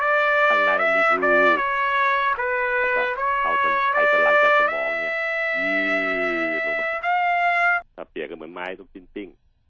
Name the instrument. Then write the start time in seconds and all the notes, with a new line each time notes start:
trumpet
0.00 D5
0.78 E5
1.21 D5
1.56 C#5
2.37 B4
3.16 C#5
3.93 D5
4.67 E5
7.02 F5